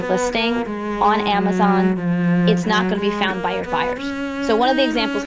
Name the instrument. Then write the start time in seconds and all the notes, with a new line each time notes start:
cello
0.00 B3
0.33 A#3
0.65 G#3
1.32 F#3
1.97 F3
2.66 F#3
2.95 G#3
3.31 A#3
3.64 B3
3.97 C#4
4.62 D#4
4.95 C#4